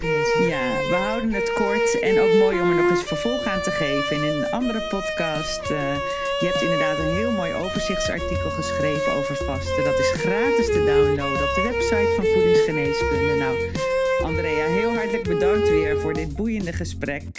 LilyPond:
\new Staff \with { instrumentName = "violin" } { \time 4/4 \tempo 4 = 118 ais'4 c''4. ais'4. | a'4 f'4 d''2~ | d''4 dis''2 cis''4~ | cis''2. dis''4 |
cis''2. c''4 | ais'4 gis'4 cis''4 ais'4 | a'4 ais'2 c''4 | ais'2 gis'2 | }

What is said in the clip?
die mensen. Ja, we houden het kort. En ook mooi om er nog eens vervolg aan te geven. In een andere podcast. Uh, je hebt inderdaad een heel mooi overzichtsartikel geschreven over vasten. Dat is gratis te downloaden op de website van Voedingsgeneeskunde. Nou. Andrea, heel hartelijk bedankt weer voor dit boeiende gesprek.